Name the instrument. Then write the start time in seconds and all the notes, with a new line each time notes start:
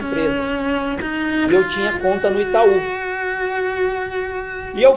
cello
0.00 C#4
1.01 D#4
1.52 F4
1.99 F#4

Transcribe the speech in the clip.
empresa. E eu tinha conta no Itaú. E eu